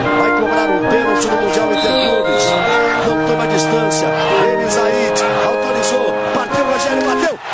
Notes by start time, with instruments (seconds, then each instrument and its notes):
0.00 tuba D4, trombone F4, horn A#4, trumpet F5
0.44 tuba D#4, trombone D#4, trumpet G5
0.65 trombone D4
0.80 tuba C4, trombone D#4, trumpet G#5
1.04 tuba D4, trombone F4
1.25 tuba A#3, trombone D4, trumpet G5
1.43 trombone D#4, tuba D#4
1.62 tuba D4
1.84 tuba C4, horn C5
2.07 tuba A#3
2.23 tuba G#3, trumpet F5
2.44 tuba F3
2.62 tuba A#3, trombone D4, horn A#4
3.04 tuba D#3, trombone D#4, trumpet G5
4.26 tuba G3, trumpet A#5
4.66 tuba G#3, horn C5, trumpet G#5
6.46 tuba C#4, trombone F4, horn C#5
6.87 tuba C4, trombone D#4, horn G#4
7.08 trombone F4